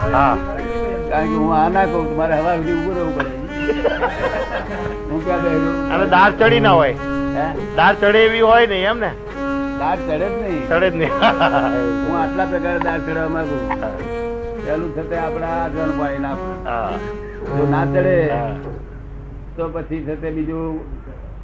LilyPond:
\new Staff \with { instrumentName = "double bass" } { \time 4/4 \tempo 4 = 103 cis'4 ais4 a4 ais4 | dis'8 d'8 c'4 d'4 dis'4 | gis4 cis'2 cis4 | cis'4 gis2. |
cis'4 c'8 ais8 c'4 cis'4~ | cis'2. c'4 | ais4 gis4 ais8 c'8 cis'4 | fis4 gis4 cis2 | }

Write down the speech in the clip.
કારણ કે હું આ ના કહું તમારે મારે હવાર સુધી ઉભું રહેવું પડે. હું ક્યાં બેહરું અને દાળ ચડી ના હોય. હે? દાળ ચડે એવી હોય નહીં એમ ને? દાંત ચડે જ નહીં. ચડે જ નહીં. હું આટલા પ્રકારે દાંત ચડવા માંગુ. પેલું થતે આપડા આજવાનું પાણી નાખું હા. જો ના ચડે તો પછી છે તે બીજું છે